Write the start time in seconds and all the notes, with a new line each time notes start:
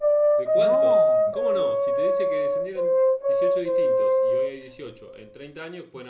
0.00 D5
0.45 D#5
1.33 C#5
2.75 C5
3.21 C#5
3.64 C5